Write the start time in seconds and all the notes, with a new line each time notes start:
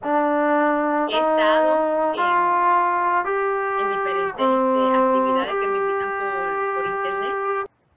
0.03 D4
1.12 D#4
2.17 F4
3.24 G4
4.37 C4
5.47 G4